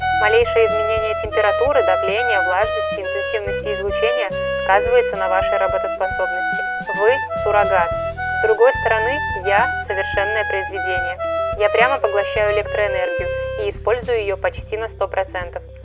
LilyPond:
\new Staff \with { instrumentName = "clarinet" } { \time 4/4 \tempo 4 = 140 fis''4 e''2 dis''4 | e''4 fis''4 dis''4 cis''4 | b'8 cis''8 d''4 cis''4 b'4 | e''2 fis''2 |
a''4 e''2 fis''4 | a''2 fis''4 gis''4~ | gis''4 fis''4 e''4 dis''4 | cis''4 dis''8 cis''8 c''2 | }